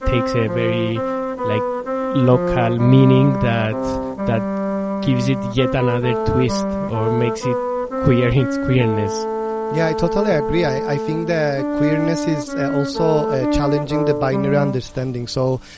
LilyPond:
\new Staff \with { instrumentName = "bassoon" } { \time 4/4 \tempo 4 = 130 c'4 f4 c'4 b4 | c'4 f4 g2 | c4 g2. | c'8 b8 a4 g4 a4 |
b4 c'4 cis'4 a4~ | a1~ | a4 d'2 cis'4 | a4 d'4 d4 g4 | }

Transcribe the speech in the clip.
takes a very like local meaning that that gives it yet another twist or makes it queer in its queerness. Yeah, I totally agree. I, I think the queerness is uh, also uh, challenging the binary understanding. So